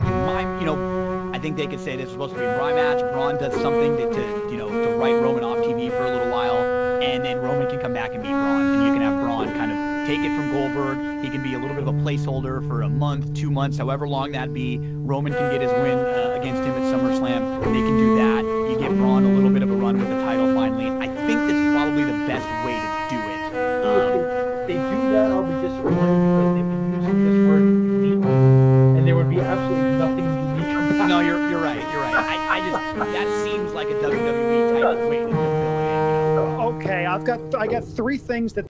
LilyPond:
\new Staff \with { instrumentName = "double bass" } { \time 4/4 \tempo 4 = 51 fis2 b4 ais8 gis8 | ais4 b2 cis'4 | d'2 d2~ | d4 b4 c'4 a4 |
g4 c'4 d'4 dis'4 | b4 c'4 f4 g4 | c4 c'4 d'4 dis'4 | gis4 ais4 dis2 | }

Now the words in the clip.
my you know I think they could say this was supposed to be a Braun match. Braun does something to, to you know to write Roman off TV for a little while, and then Roman can come back and beat Braun, and you can have Braun kind of take it from Goldberg. He can be a little bit of a placeholder for a month, two months, however long that be. Roman can get his win uh, against him at SummerSlam. They can do that. You get Braun a little bit of a run with the title finally. I think that's probably the best way to do it. Um, if they do that, I'll be disappointed because they've been using this word unique, and there would be absolutely nothing unique about. No, you're you're right. You're right. I, I just that seems like a WWE type of way to, to fill it in. You know. Okay, I've got I got three things that